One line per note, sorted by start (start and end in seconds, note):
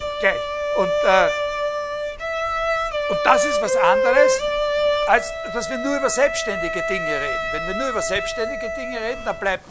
0.00 2.16 D5
2.19 2.91 E5
2.91 3.64 D5
3.66 4.39 C5
4.39 5.12 D5
5.12 9.51 E5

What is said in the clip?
gleich. Und, äh, und das ist was anderes, als dass wir nur über selbstständige Dinge reden. Wenn wir nur über selbstständige Dinge reden, dann bleibt